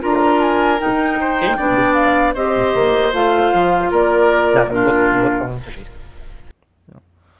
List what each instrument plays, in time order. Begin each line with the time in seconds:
0.00 bassoon D4, clarinet F4, oboe A#4, flute A#5
0.40 flute G#5
0.78 clarinet D#4, bassoon D#4, flute G5
1.20 oboe C5
1.57 bassoon B3, clarinet D4, oboe D5
1.94 flute F5
2.34 bassoon C4, clarinet G4, oboe C5, flute D#5
2.74 bassoon A#3
3.12 bassoon A3, clarinet F4, flute F5
3.53 bassoon F3
3.90 bassoon A#3, oboe A#4, flute D5
4.67 bassoon A#2, clarinet D4, flute A#4
4.73 oboe F4